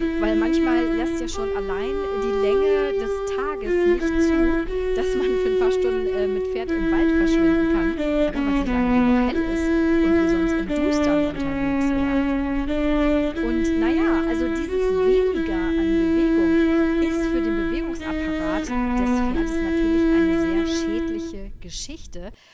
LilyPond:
\new Staff \with { instrumentName = "viola" } { \time 4/4 \tempo 4 = 90 e'2 g'2~ | g'4. f'8 e'4 fis'4~ | fis'2 e'2 | d'8 cis'8 b4 e'2 |
d'4 cis'2 d'4 | e'2 fis'4 e'4~ | e'2. dis'4 | b4 e'2. | }